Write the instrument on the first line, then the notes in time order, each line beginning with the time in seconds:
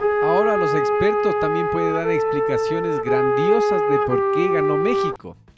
trombone
0.00 G#4
2.02 A4
3.05 G#4
4.09 G4